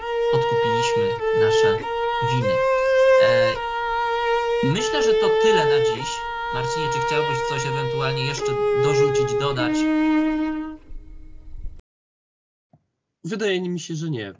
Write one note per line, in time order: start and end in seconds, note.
0.00 1.19 A#4
1.19 1.79 A4
1.81 2.41 A#4
2.41 3.55 C5
3.55 4.75 A#4
4.76 5.96 A4
5.98 8.38 A#4
8.38 9.56 G#4
9.56 10.76 D#4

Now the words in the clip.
odkupiliśmy nasze winy. E, myślę, że to tyle na dziś. Marcinie, czy chciałbyś coś ewentualnie jeszcze dorzucić, dodać? Wydaje mi się, że nie.